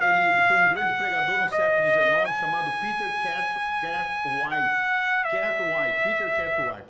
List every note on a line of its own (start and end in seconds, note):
0.00 0.75 F5
0.75 1.50 F#5
1.51 2.24 D#5
2.24 4.49 G#5
4.50 5.24 F#5
5.24 6.74 E5